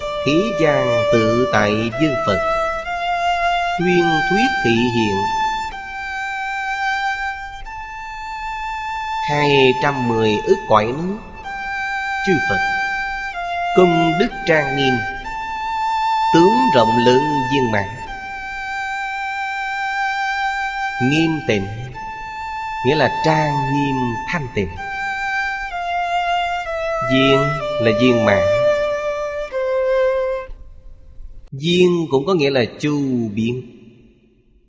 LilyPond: \new Staff \with { instrumentName = "violin" } { \time 4/4 \tempo 4 = 63 d''2 e''4 f''4 | g''4 a''4 g''2 | a''1 | g''2 f''4 g''4 |
a''2. g''4~ | g''2. a''4~ | a''2 g''4 f''4 | e''4 d''2 c''4 | }